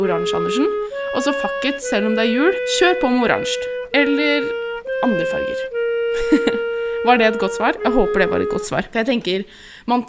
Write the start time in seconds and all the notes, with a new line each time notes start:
0.00 G#4
0.90 C#5
1.81 B4
3.91 A#4
4.84 C5
5.71 A#4
7.77 G#4